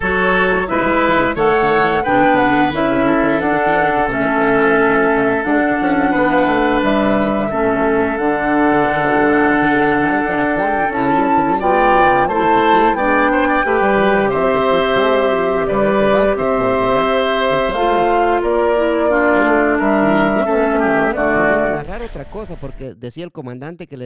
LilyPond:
<<
  \new Staff \with { instrumentName = "flute" } { \time 4/4 \tempo 4 = 88 cis''4 e''4 fis''4 g''8 fis''8 | e''4 fis''4 e''2 | fis''2 e''2 | fis''2.~ fis''8 g''8 |
a''4 g''4 a''4 g''4~ | g''4 e''2 d''4 | e''2 f''4 d''4~ | d''4 e''2 d''4 | }
  \new Staff \with { instrumentName = "oboe" } { \time 4/4 a'4 b'4 cis''4 b'4~ | b'8 a'2.~ a'8~ | a'4 b'2 a'4~ | a'1~ |
a'4 d''4 c''4 d''8 c''16 d''16 | b'4 c''2 b'4 | c''2. ais'4 | f'4 ais'4 a'8 g'8 fis'4 | }
  \new Staff \with { instrumentName = "clarinet" } { \time 4/4 fis'4 e'4 a'4 d'4 | e'4 d'4 cis'2 | d'2. cis'4 | d'1 |
e'4 f'4 e'4 d'4 | g'1~ | g'2 f'4. e'8 | d'2 cis'4 a4 | }
  \new Staff \with { instrumentName = "bassoon" } { \time 4/4 fis4 gis4 a4 b4 | cis'4 d'4 a2 | d'8 cis'8 b8 a8 g4 a4 | d2. d'4 |
cis'4 b4 a4 b4 | a16 g8. c'2 g4 | c'2 a4 ais4~ | ais8 a8 g4 a4 d4 | }
>>